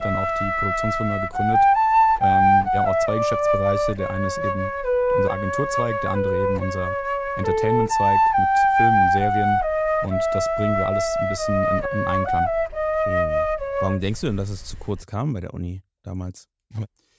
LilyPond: \new Staff \with { instrumentName = "flute" } { \time 4/4 \tempo 4 = 137 e''2. fis''8 g''8 | a''4 g''4 fis''8 e''8 d''4~ | d''4 cis''2 b'4 | cis''2 b'4 cis''4~ |
cis''4 a'4 a''4 g''4~ | g''4 fis''4 dis''4 e''4~ | e''2 dis''4 cis''4 | fis''8 e''8 dis''2 cis''4 | }